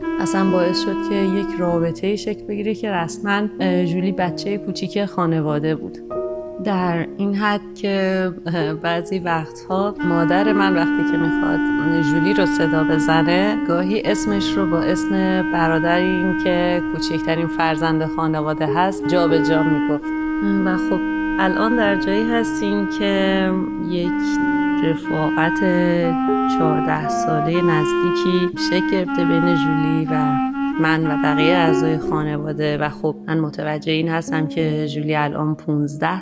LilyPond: \new Staff \with { instrumentName = "clarinet" } { \time 4/4 \tempo 4 = 60 e'2 f'2~ | f'1~ | f'2 d'2~ | d'2 dis'2~ |
dis'2. d'4 | dis'1 | d'4 dis'4 c'4 ais8 f'8~ | f'8 dis'8 cis'4 c'8 cis'16 dis'16 cis'4 | }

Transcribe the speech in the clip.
اصلا باعث شد که یک رابطه شکل بگیره که رسما جولی بچه کوچیک خانواده بود. در این حد که بعضی وقتها مادر من وقتی که می‌خواد جولی رو صدا بزنه گاهی اسمش رو با اسم برادریم که کوچکترین فرزند خانواده هست جا به جا می‌گفت. و خب الان در جایی هستیم که یک رفاقت 14 ساله نزدیکی شکل گرفته بین جولی و من و بقیه اعضای خانواده و خب من متوجه این هستم که جولی الان 15